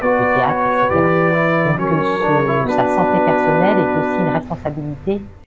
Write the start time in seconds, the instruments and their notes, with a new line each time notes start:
0.00 tuba B3, trombone F#4, horn B4, trumpet D5
0.47 trumpet C#5
0.89 tuba E3, trombone G4, trumpet D5
1.33 trombone E4
1.76 tuba F#3, trombone C#4, horn A#4, trumpet C#5
2.21 trombone D4
2.46 trombone E4
2.63 tuba B3, trombone D4, horn F#4, trumpet B4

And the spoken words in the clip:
théâtre, etc. Donc sa santé personnelle est aussi une responsabilité